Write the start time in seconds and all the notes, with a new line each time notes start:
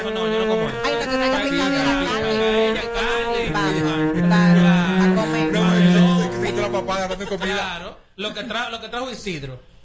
0.00 A3
0.70 A#3
1.05 C4
1.39 C#4
2.08 A3
2.77 A#3
3.47 D#3
4.15 F3
4.86 F#3
5.18 D#3
5.54 F3
6.22 A#2